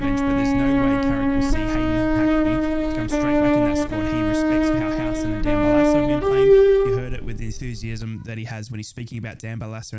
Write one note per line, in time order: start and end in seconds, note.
0.00 1.52 C#4
1.52 3.08 D#4
3.10 3.88 D4
3.90 5.43 D#4
5.43 6.21 D4
6.21 6.99 G4